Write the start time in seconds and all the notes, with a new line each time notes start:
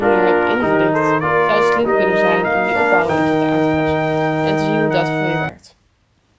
0.00 A#3 D4 F4 A#4
0.61 D#3 D#4 G4
0.92 A4 C5
1.20 A#3 F4 A#4 D5
1.84 G3 D#4 D#5
2.44 A#3 F5
2.74 D4
3.08 D#3 D#4 G5
4.90 F#5